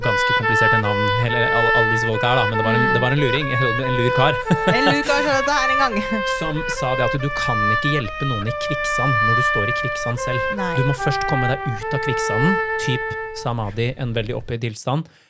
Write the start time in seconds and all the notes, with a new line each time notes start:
0.01 B4
0.42 A4
0.83 B4
1.27 A4
2.12 B4
2.52 A4
3.17 B4
3.40 C#5
3.82 B4
4.45 A4
5.06 B4
5.29 C#5
5.49 D5
5.90 C5
6.54 B4
6.75 C5
7.19 D5
8.03 D#5
8.45 D5
10.16 C5
10.56 B4
10.97 G4
11.80 A4